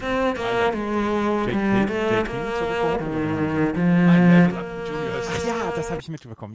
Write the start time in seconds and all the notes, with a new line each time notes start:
0.01 C4
0.36 A#3
0.73 G#3
1.52 G3
1.88 A3
2.26 A#3
2.99 D#3
3.75 F3
4.50 A#3